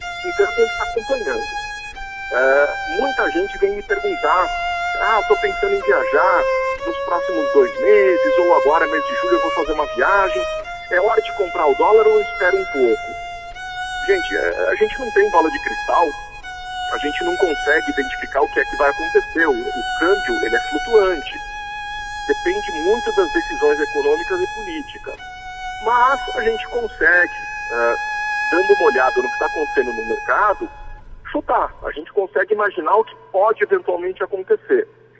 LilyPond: \new Staff \with { instrumentName = "violin" } { \time 4/4 \tempo 4 = 62 f''4 gis''4 g''2 | f''2 c''4 cis''4 | c''4 cis''4 dis''4 f''4~ | f''2 fis''4 gis''4~ |
gis''4 fis''2 gis''4 | fis''2 gis''2~ | gis''2 fis''2 | gis''1 | }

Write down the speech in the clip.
Então eu tenho que estar acompanhando. Uh, muita gente vem me perguntar ah, estou pensando em viajar nos próximos dois meses, ou agora, mês de julho, eu vou fazer uma viagem. É hora de comprar o dólar ou espero um pouco? Gente, é, a gente não tem bola de cristal, a gente não consegue identificar o que é que vai acontecer. O, o câmbio, ele é flutuante. Depende muito das decisões econômicas e políticas. Mas a gente consegue, uh, dando uma olhada no que está acontecendo no mercado, chutar, a gente consegue imaginar o que pode eventualmente acontecer.